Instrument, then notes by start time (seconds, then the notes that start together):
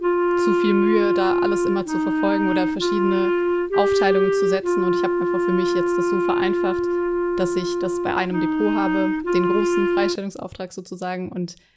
clarinet
0.00 F4
1.84 D#4
2.77 F4
3.69 G4
4.61 F4
8.30 D#4
9.23 F4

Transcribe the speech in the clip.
zu viel Mühe, da alles immer zu verfolgen oder verschiedene Aufteilungen zu setzen. Und ich habe einfach für mich jetzt das so vereinfacht, dass ich das bei einem Depot habe, den großen Freistellungsauftrag sozusagen und